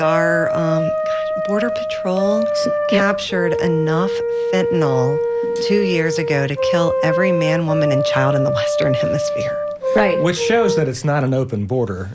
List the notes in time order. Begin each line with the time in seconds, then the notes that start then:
0.00 D#5
2.16 D5
3.29 A#4
6.55 C5
7.67 D5
9.81 C5
10.36 A#4